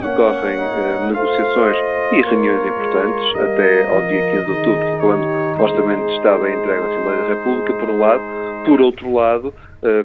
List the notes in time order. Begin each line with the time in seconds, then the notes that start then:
0.00 A#3 C#4 C#5 F#5
0.56 D#4
1.13 A3 F4 C5 F5
1.66 D#5
2.22 A#3 A#4 C#5
2.76 G#3
3.33 G3 A#3 D#5
3.90 F3
4.43 D#3 D#4 G#4
4.99 G4 C#5
5.56 G#3 G#4 C5